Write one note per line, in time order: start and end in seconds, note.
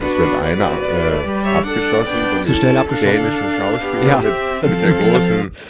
0.00 0.62 B3
0.00 0.41 D4
0.00 0.43 F#4
0.00 0.41 B4
0.41 1.23 F#4
0.41 1.43 B4
0.41 1.43 D5
0.63 0.83 C4
0.85 1.04 B3
1.04 1.23 A3
1.23 1.63 G3
1.23 1.65 G4
1.43 1.63 C#5
1.43 1.63 E5
1.63 2.04 D4
1.63 2.07 A4
1.63 2.45 D5
1.63 2.04 F#5
2.04 2.45 B3
2.04 2.45 D4
2.04 2.45 G5
2.45 2.87 C#4
2.45 2.86 E4
2.45 3.79 A4
2.45 2.86 A5
2.88 4.22 D4
2.88 3.80 D4
2.88 4.23 F5
3.80 4.21 B3
3.80 4.62 G4
4.21 4.62 C4
4.21 5.44 C4
4.21 4.63 E5
4.62 5.44 F3
4.62 5.44 A4
4.62 5.44 F5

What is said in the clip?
Es wird einer äh, abgeschossen von Zu schnell abgeschossen. dänischen Schauspieler ja, mit, mit der großen.